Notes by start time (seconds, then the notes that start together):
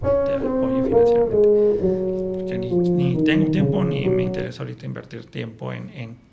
0.02 C#4
0.43 C4
0.91 A#3
1.31 G#3
1.80 F#3
2.69 F3
3.13 D#3
3.59 C#3
4.03 F#3